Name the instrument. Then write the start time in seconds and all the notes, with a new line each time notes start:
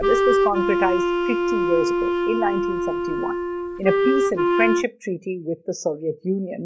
clarinet
0.01 G4
0.51 F4
3.82 G4
4.34 F4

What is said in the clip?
This was concretized 50 years ago in 1971 in a peace and friendship treaty with the Soviet Union.